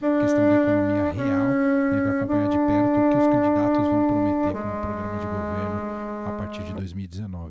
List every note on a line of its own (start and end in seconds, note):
0.01 1.14 D4
1.16 2.26 C#4
2.26 4.53 D4
4.53 6.79 G#3